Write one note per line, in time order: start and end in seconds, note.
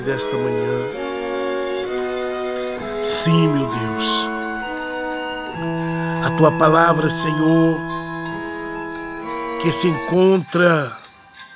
0.00 0.92 G#3
0.00 0.92 D#4
0.00 0.93 G#4
0.00 0.94 B4
0.92 1.84 A#3
0.92 1.84 C#4
0.92 2.78 F#4
0.92 1.86 C#5
1.85 2.77 B3
1.85 3.24 B3
1.85 2.78 D#5
2.78 3.69 G#3
2.78 3.70 G#4
2.78 3.70 E5
3.24 4.63 E4
3.69 4.61 A3
3.69 4.63 C#5
3.69 5.53 F#5
4.61 5.53 B3
4.61 5.54 D#4
4.61 9.23 B4
5.53 8.31 E3
5.53 10.14 E4
5.53 9.22 G#5
8.31 9.23 G#3
9.23 10.14 A#3
9.23 10.14 C#5
9.23 9.93 B5
9.93 10.14 A5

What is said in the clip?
desta manhã. Sim, meu Deus. A tua palavra, Senhor, que se encontra